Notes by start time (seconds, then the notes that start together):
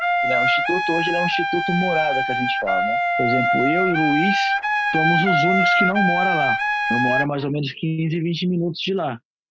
0.00 F5
0.64 G#5
1.31 G5
2.66 F5
3.94 G5
4.62 G#5
4.94 G5
5.25 F5
5.94 G5
6.58 G#5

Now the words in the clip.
Né? O instituto hoje é um instituto morada que a gente fala, né? Por exemplo, eu e o Luiz somos os únicos que não mora lá. Eu moro a mais ou menos 15, 20 minutos de lá.